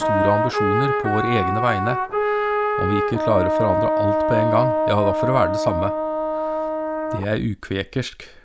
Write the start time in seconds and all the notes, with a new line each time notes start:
0.00 D#4
0.52 G#4
1.04 F#4
2.12 G#4
3.14 D#4